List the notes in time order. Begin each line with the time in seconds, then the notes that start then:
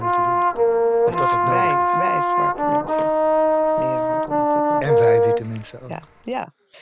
0.00 F4
0.55 A#3
1.12 F4
2.56 D4
2.87 D#4
4.29 D4
4.84 A#3